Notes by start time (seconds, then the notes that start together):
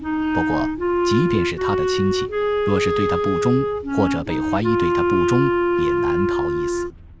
0.00 D#4
0.77 F4
1.54 F#4
2.29 G#4
3.83 C#4
4.25 D#4
4.62 F4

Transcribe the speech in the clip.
不过，即便是他的亲戚，若是对他不忠，或者被怀疑对他不忠，也难逃一死。